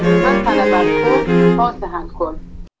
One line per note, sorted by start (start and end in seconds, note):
0.00 0.20 F3
0.00 0.22 G#3
0.00 0.44 F4
0.00 0.44 C#5
0.24 0.45 G3
0.24 0.44 A#3
0.44 0.84 G#3
0.44 0.52 C4
0.44 0.62 D#4
0.44 0.86 C5
0.52 0.62 C#4
0.62 1.04 D#4
0.62 1.03 G#4
0.84 1.24 D#3
0.84 1.26 A#4
1.04 1.24 C#4
1.04 1.25 G4
1.24 1.66 F3
1.24 1.65 C4
1.24 1.67 F4
1.24 1.67 G#4